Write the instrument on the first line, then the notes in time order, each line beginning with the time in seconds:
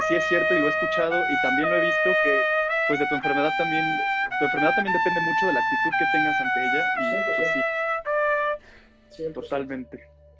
trumpet
0.00 D#5
1.10 F#5
1.62 D#5
2.69 E5
2.93 F#5
3.22 G5
4.31 F#5
4.57 G5
4.86 A5
5.91 G5
6.44 F#5
6.96 E5
8.05 D5